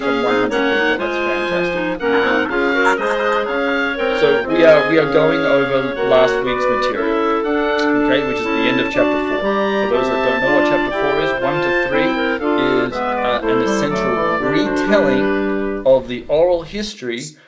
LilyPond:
<<
  \new Staff \with { instrumentName = "oboe" } { \time 4/4 \tempo 4 = 121 f''4 fis''4 gis''2 | fis''4 f''4 dis''4 f''4 | g''4 gis''4 f''2 | fis''4 d''4 e''4 fis''4 |
a''2. ais''4 | a''2 g''4 a''4 | g''4 f''4 e''8 d''8 c''4 | d''4. c''8 b'2 | }
  \new Staff \with { instrumentName = "clarinet" } { \time 4/4 gis'4 cis''4 c''2 | ais'4 gis'8 ais'8 c''4 cis''4~ | cis''4 dis''4 cis''2~ | cis''4 b'4 a'2~ |
a'2 d''2 | e''4 d''4. c''4.~ | c''8 ais'8 a'4 b'4 a'4~ | a'4 g'8 fis'8 g'2 | }
  \new Staff \with { instrumentName = "clarinet" } { \time 4/4 cis'8 dis'8 cis'8 dis'8 f'4. dis'8 | cis'8 dis'8 f'8 fis'8 gis'2 | ais'4 gis'2. | fis'2 e'4 d'4~ |
d'4 e'4 fis'4 g'4~ | g'4 f'4 g'4 f'4 | e'4 f'4 b4 e'4 | a4 d'2. | }
  \new Staff \with { instrumentName = "bassoon" } { \time 4/4 cis'8 c'8 ais4 gis4 f4 | ais8 c'8 cis'4 gis4 cis'4 | c'8 ais8 c'4 cis'2 | ais4 b4 cis'4 d'4~ |
d'4 cis'4 d'4 g4 | c'4 d'4 e'4 f'4 | c'4 d'4 gis4 a8 g8 | fis8 e8 d4 g2 | }
>>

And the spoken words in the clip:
from 100 people. That's fantastic. Um, so we are we are going over last week's material, okay, which is the end of chapter four. For those that don't know what chapter four is, one to three is uh, an essential retelling of the oral history